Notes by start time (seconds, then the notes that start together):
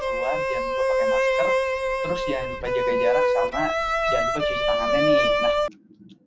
0.00 C5
2.64 B4
3.52 E5
4.39 D5